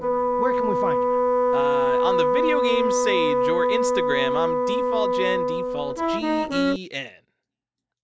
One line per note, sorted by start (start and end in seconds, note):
0.00 5.95 B3
5.96 6.21 E4
6.21 6.48 D#4
6.49 6.76 C#4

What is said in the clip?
where can we find you? Uh, on the video game Sage or Instagram, I'm default gen default G E N.